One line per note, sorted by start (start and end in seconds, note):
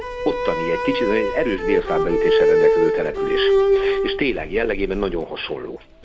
0.00 1.57 B4
1.57 1.83 A4
1.84 2.08 G4
2.08 3.13 A4
3.14 4.19 G4